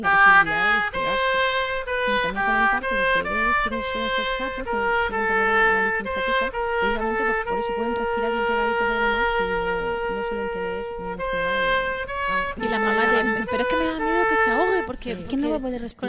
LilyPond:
\new Staff \with { instrumentName = "oboe" } { \time 4/4 \tempo 4 = 129 g'4 gis'4 c''2 | b'4 g'4 c''4 d''4 | c''2 ais'4 a'4~ | a'4 c''4 ais'4 a'4 |
ais'1~ | ais'1 | c''2 cis''4 a'4~ | a'4 b'4 a'2 | }